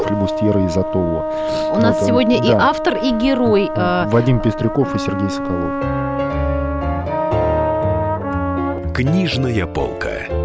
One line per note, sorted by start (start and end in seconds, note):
0.00 4.80 D#4
4.80 7.06 C#4
7.07 8.20 D#4
8.20 8.76 C#4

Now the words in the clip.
Флебустьера и Затова». У вот нас он, сегодня да. и автор, и герой. А, Вадим Пестряков и Сергей Соколов. Книжная полка.